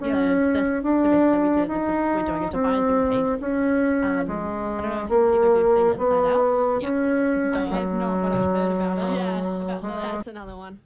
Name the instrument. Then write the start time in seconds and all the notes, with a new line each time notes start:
bassoon
0.00 C#4
0.83 D4
1.67 D#4
2.52 C4
3.40 C#4
4.27 G#3
5.08 A#3
5.98 B3
6.81 C#4
7.70 F#3
9.81 G#3